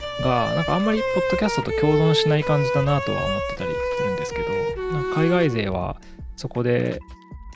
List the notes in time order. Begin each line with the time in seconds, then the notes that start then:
0.00 D5
0.95 C5
1.41 A#4
1.68 A4
2.40 B4
2.86 C#5
3.58 B4
4.29 A#4
4.76 F#4